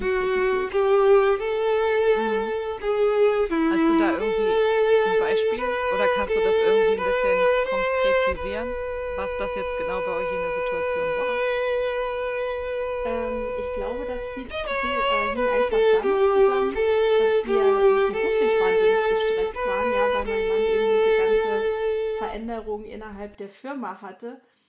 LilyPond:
\new Staff \with { instrumentName = "violin" } { \time 4/4 \tempo 4 = 86 fis'4 g'4 a'2 | gis'4 e'4 a'2 | b'4 a'4 b'4 c''4 | b'1~ |
b'1~ | b'8. dis''16 cis''4 b'8 a'8 g'4 | a'4 g'4 a'2 | b'4 a'2. | }